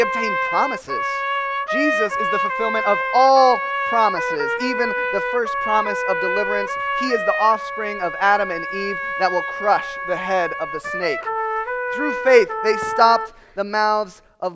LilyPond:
\new Staff \with { instrumentName = "trumpet" } { \time 4/4 \tempo 4 = 144 c''2 cis''2 | dis''4 cis''4 c''2 | cis''2 b'8 ais'8 b'4~ | b'4 cis''4 b'2 |
cis''4 dis''4 cis''2~ | cis''1~ | cis''2 d''8 e''8 a'4 | b'2 a'2 | }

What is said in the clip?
obtain promises. Jesus is the fulfillment of all promises, even the first promise of deliverance. He is the offspring of Adam and Eve that will crush the head of the snake. Through faith, they stopped the mouths of